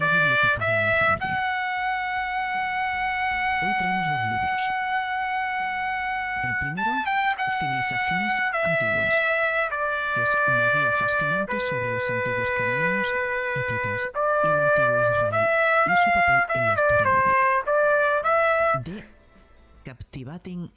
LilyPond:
\new Staff \with { instrumentName = "trumpet" } { \time 4/4 \tempo 4 = 102 d''4 e''4 fis''2~ | fis''1~ | fis''2.~ fis''8 a''8 | g''8 fis''2 e''4.~ |
e''8 d''2. b'8~ | b'1 | d''2 e''4 f''4 | e''8 d''8 c''4 d''4 e''4 | }